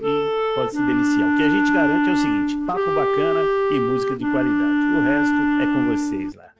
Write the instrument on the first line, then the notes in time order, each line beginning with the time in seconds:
clarinet
0.00 A4
0.72 D4
2.73 G4
4.19 D4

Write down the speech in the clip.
e pode se deliciar. O que a gente garante é o seguinte: papo bacana e música de qualidade. O resto é com vocês lá.